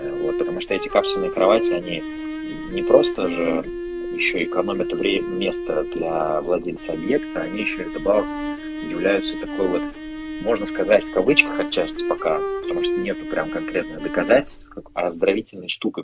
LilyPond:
\new Staff \with { instrumentName = "viola" } { \time 4/4 \tempo 4 = 133 f'4. gis'8 g'4 f'4 | dis'2 f'4 c'4 | f'1~ | f'2. dis'4~ |
dis'2 d'4 dis'4~ | dis'4 d'4 dis'2~ | dis'4 d'4 dis'8 f'8 g'4 | f'4 dis'2 d'4 | }